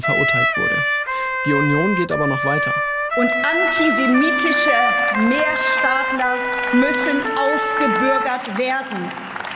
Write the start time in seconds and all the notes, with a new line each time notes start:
0.02 E5
0.53 D5
1.06 C5
2.09 D5
3.10 E5
4.13 D5
5.14 C5
6.20 B4
7.24 A4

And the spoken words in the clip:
verurteilt wurde. Die Union geht aber noch weiter. Und antisemitische Mehrstaatler müssen ausgebürgert werden.